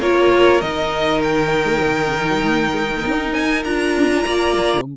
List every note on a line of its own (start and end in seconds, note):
0.00 0.61 A#3
0.00 0.61 F4
0.00 4.24 A#4
0.00 0.61 C#5
0.61 3.04 D#3
0.61 3.64 D#4
0.61 1.21 D#5
1.22 3.33 G5
3.05 3.64 D#4
3.33 3.63 G#5
3.64 4.25 D4
3.64 4.81 F4
3.64 4.81 A#5
4.26 4.81 A#3
4.26 4.81 D5